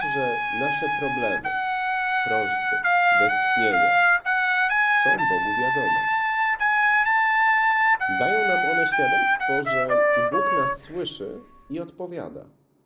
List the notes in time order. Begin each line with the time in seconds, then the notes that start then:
0.00 G#5
1.43 F#5
2.83 F5
3.28 F#5
3.72 F5
4.24 F#5
4.69 G#5
5.18 A5
6.59 G#5
7.05 A5
7.99 F#5
8.91 G5
9.39 F#5
9.65 E5
9.88 D5
10.31 C#5